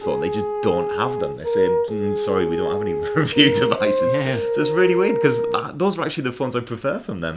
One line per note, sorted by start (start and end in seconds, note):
0.00 1.40 G#4
1.43 1.87 A#4
1.87 3.29 G#4
3.32 3.77 A#4
3.77 4.24 C5
4.25 5.66 A#4